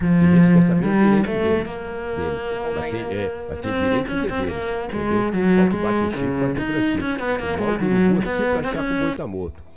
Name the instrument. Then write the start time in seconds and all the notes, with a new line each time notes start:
cello
0.01 F3
0.82 G3
1.26 A3
1.65 A#3
3.63 C4
4.07 C#4
4.29 C4
4.47 A#3
4.92 G#3
5.32 F#3
5.71 G#3
6.15 C#3
6.58 D#4
7.00 C#4
7.19 B3
7.39 A#3
7.58 G#3
7.79 F#3
8.25 B3
8.64 C4
8.75 C#4